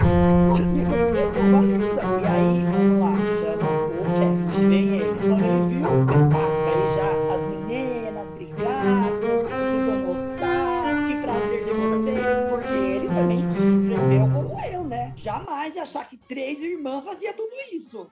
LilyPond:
\new Staff \with { instrumentName = "double bass" } { \time 4/4 \tempo 4 = 133 f2 ais8 gis8 g4 | gis8 fis8 f4 g4 gis4 | dis4 f4 g4 gis8 g8 | f4 c8 d8 dis2~ |
dis2. gis8 g8 | gis8 ais8 c'2 f'4 | d'4 gis4 a4 b4 | c'4 f4 g4 c4 | }